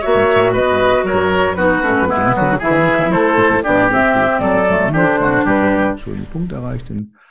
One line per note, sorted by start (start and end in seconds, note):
0.00 0.53 A#3
0.00 1.56 F#4
0.00 0.52 C#5
0.00 0.53 E5
0.52 1.03 B3
0.52 1.04 B4
0.52 1.05 D#5
1.03 1.55 F#3
1.03 1.56 A#4
1.03 1.54 C#5
1.54 1.81 B3
1.54 1.82 D#4
1.54 2.08 F#4
1.54 2.57 B4
1.82 2.07 A3
1.82 2.06 C#4
2.06 2.33 G#3
2.06 2.58 B3
2.06 2.35 E4
2.35 2.61 F#3
2.35 2.58 F#4
2.58 3.11 E3
2.58 3.64 E4
2.58 3.10 G#4
2.58 3.11 E5
3.11 3.62 A3
3.11 3.63 A4
3.11 3.62 C5
3.63 3.90 B3
3.63 3.88 D4
3.63 4.41 G4
3.63 3.89 D5
3.88 4.66 C4
3.88 4.42 C4
3.88 4.39 E5
4.39 4.91 F#3
4.39 4.92 A4
4.39 4.91 D5
4.68 4.94 A3
4.91 5.43 D3
4.91 5.99 D4
4.91 5.18 G4
4.91 5.46 C5
5.21 5.44 F#4
5.44 5.96 G3
5.44 5.96 G4
5.44 5.98 B4